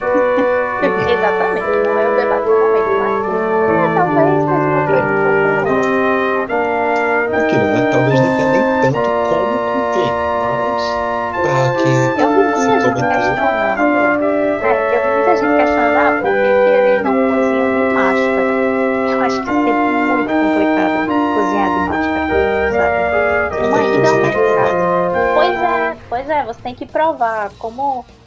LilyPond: <<
  \new Staff \with { instrumentName = "trumpet" } { \time 4/4 \tempo 4 = 74 d''2. cis''4 | d''4. c''8 ais'4 dis''4 | f''4 g''4 a''4 ais''4~ | ais''2 a''2 |
g''4 f''8 e''4. f''4 | g''4 e''2. | f''4 g''4 ais''4 g''4 | f''4 dis''2 g''4 | }
  \new Staff \with { instrumentName = "horn" } { \time 4/4 b'4 a'4 b'4 a'4~ | a'4 g'8 fis'8 g'2 | ais'2 c''4 d''4~ | d''2 c''4 f''4~ |
f''8 e''8 d''4 cis''4 d''4 | b'4 c''2. | ais'2.~ ais'8 dis''8 | d''4 ais'4 c''4. ais'8 | }
  \new Staff \with { instrumentName = "trombone" } { \time 4/4 fis'2 e'2 | a4 d'2 c'4 | d'4 dis'2 f'4~ | f'2~ f'8 g'8 a'4 |
d'8 e'8 f'8 g'8 a'2 | b'4 g'2. | f'4 dis'4 f'4 dis'8 ais'8~ | ais'8 gis'8 g'4 f'4. e'8 | }
  \new Staff \with { instrumentName = "tuba" } { \time 4/4 b4 fis4 gis4 a8 g8 | fis8 e8 d4 g4 c'4 | ais4 dis'8 d'8 c'4 ais4~ | ais2 f'8 e'8 d'8 c'8 |
b8 cis'8 d'4 a4 d'4 | g4 c'2. | d'4 dis'4 d'4 dis'8 g8 | ais4 g4 a8 f8 ais4 | }
>>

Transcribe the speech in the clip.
Exatamente, não é o debate no momento, mas é, talvez seja uma coisa um pouco. É. aquilo, né? Talvez não tenha nem tanto como cumprir, mas para quem. Eu vi muita gente prometeu... questionando. É, eu vi muita gente questionando, ah, por que, que eles não cozinham de máscara? Eu acho que ia ser muito complicado cozinhar de máscara, sabe? É, uma ida ao mercado. Pois é, pois é, você tem que provar como